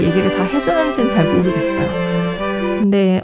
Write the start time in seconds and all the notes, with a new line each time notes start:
0.00 B3 D4 G4 D5
0.47 C4 E5
0.72 G4 C5
0.97 G3 B4 D5
1.19 F4
1.42 A3 E4 C5
1.65 G3
1.89 F3 A4 D5
2.36 G3 G4 B4
2.59 F4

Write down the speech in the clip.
얘기를 다 해주는지는 잘 모르겠어요. 근데